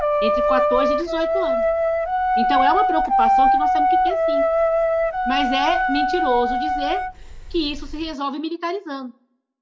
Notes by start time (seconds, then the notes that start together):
0.00 D5
1.06 E5
2.05 F#5
3.08 G5
3.58 F#5
4.09 E5
5.11 F#5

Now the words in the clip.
entre 14 e 18 anos. Então, é uma preocupação que nós temos que ter, sim. Mas é mentiroso dizer que isso se resolve militarizando.